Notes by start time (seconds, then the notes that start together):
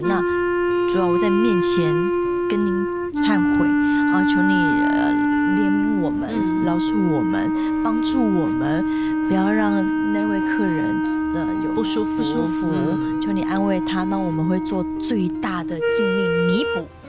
0.00 F4
3.11 D4
6.28 D#4
15.78 A#4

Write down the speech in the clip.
嗯、那主要我在面前跟您忏悔，好，求你呃怜悯我们，饶恕、嗯、我们，帮助我们，不要让那位客人呃有不舒服。不舒服，嗯、求你安慰他。那我们会做最大的尽力弥补。